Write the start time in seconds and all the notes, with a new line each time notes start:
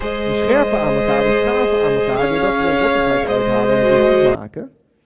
0.00 G#3 G#4 C5 D#5
2.16 C#4 C#5 F5
3.27 G#3 C5 D#5
3.81 F#4